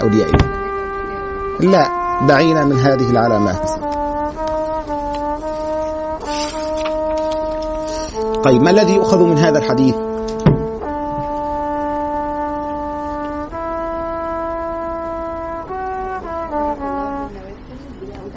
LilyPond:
\new Staff \with { instrumentName = "trombone" } { \time 4/4 \tempo 4 = 111 g'2. f'4~ | f'4 g'4 f'8 dis'8 d'4 | dis'4 d'4 dis'4. d'8 | dis'2. a4~ |
a1 | d'1~ | d'4 e'2.~ | e'4 fis'4 e'8 d'8 cis'4 | }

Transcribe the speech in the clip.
أولياء الله. لا دعينا من هذه العلامات. طيب ما الذي يؤخذ من هذا الحديث تقرب الله بالنوافل بيعود